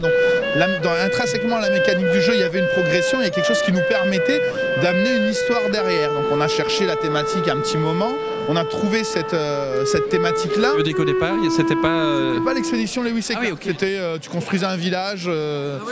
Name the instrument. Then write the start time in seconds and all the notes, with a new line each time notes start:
clarinet
0.02 B4
0.41 C#5
0.80 B4
1.62 C5
2.01 B4
2.53 C5
3.31 D5
3.73 C5
4.13 B4
4.54 C5
5.33 B4
5.75 A4
9.68 G#4
10.07 A4
10.46 G#4
10.89 F#4
11.26 E4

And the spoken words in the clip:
Donc, la- dans, intrinsèquement à la mécanique du jeu, il y avait une progression, il y a quelque chose qui nous permettait d'amener une histoire derrière. Donc, on a cherché la thématique un petit moment, on a trouvé cette, euh, cette thématique-là. Le déco départ, c'était pas. euh, C'était pas l'expédition Lewis et Ah oui, c'était euh, tu construisais un village, euh,